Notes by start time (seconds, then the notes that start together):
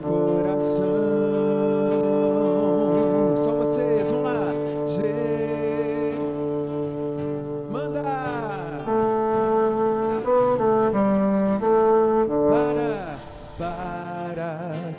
0.00 D3
8.85 A3
10.23 B3
10.57 A3
10.92 G3
11.59 A3
12.27 D3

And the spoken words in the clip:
coração são vocês, vamos lá. G. Manda. Para, para